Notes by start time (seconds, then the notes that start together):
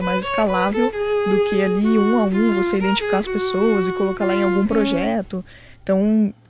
0.00 B4
0.22 C#5
0.48 B4
0.72 A4
0.92 G#4
1.83 F#4
2.32 F4
2.79 A#4
3.00 G#4
3.25 F#4
4.19 F4
4.68 C#4